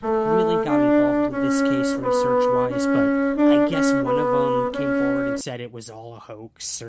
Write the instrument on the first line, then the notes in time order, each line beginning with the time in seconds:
bassoon
0.02 A3
0.66 D4
1.31 C#4
2.02 B3
2.69 C#4
3.36 D4
3.70 C#4
4.04 B3
4.72 C#4